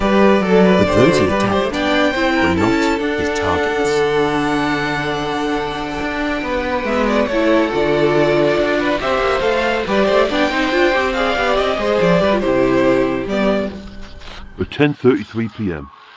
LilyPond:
<<
  \new Staff \with { instrumentName = "violin" } { \time 4/4 \tempo 4 = 140 d''1 | g''2 a''4 fis''4~ | fis''1~ | fis''1 |
e''8 d''8 cis''4 d''2~ | d''4 e''4 f''4 d''4 | g''2 f''4 dis''4 | d''4 c''2 d''4 | }
  \new Staff \with { instrumentName = "violin" } { \time 4/4 b'4 a'8 b'8 c''4 b'8 c''8 | d''4 c''8 ais'8 a'2~ | a'1~ | a'2. b'4~ |
b'4 a'2.~ | a'8 b'8 c''2 b'8 c''8 | d''8 c''4. d''4. c''8~ | c''8 b'8 g'2. | }
  \new Staff \with { instrumentName = "viola" } { \time 4/4 g'4 a'4 g'8 fis'8 g'4 | d'4 e'2 d'4~ | d'1~ | d'1 |
b4 e'4 f'2~ | f'4 g'4 a'4 g'4 | d'8 dis'8 f'8 g'8 gis'8 g'4 gis'8~ | gis'8 g'16 f'16 e'2 b4 | }
  \new Staff \with { instrumentName = "cello" } { \time 4/4 g4 fis4 d4 g8. a16 | b4 c'4 cis'4 d'4~ | d'4 d2.~ | d2 d'4 b4 |
gis4 a4 d2 | d'4 c'8 ais8 a4 g8 a8 | b8 c'8 d'8 c'4 b8 c'8 gis8 | f8 g8 c2 g4 | }
>>